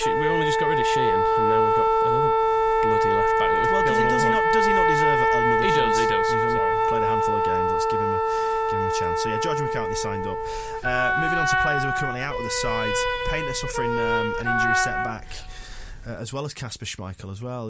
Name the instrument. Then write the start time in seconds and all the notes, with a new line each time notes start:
oboe
0.00 A4
10.82 F#4
12.30 B4
13.73 A#4
14.43 F#4